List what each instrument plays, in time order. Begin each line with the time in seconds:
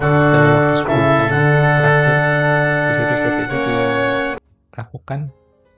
0.00 double bass D3, horn D4, oboe F#4, clarinet A4
0.86 double bass C#3, horn E4, oboe A4, clarinet E5
1.30 double bass D3, horn D4, clarinet F#5
3.06 double bass D4
3.48 double bass A#3, horn C#4, oboe C#5